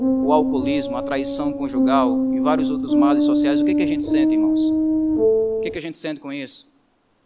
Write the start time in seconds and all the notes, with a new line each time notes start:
0.00 C4
0.58 C#4
1.73 C4
2.87 D4
4.06 D#4
5.16 A3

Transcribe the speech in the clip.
o alcoolismo, a traição conjugal e vários outros males sociais. O que, que a gente sente, irmãos? O que, que a gente sente com isso?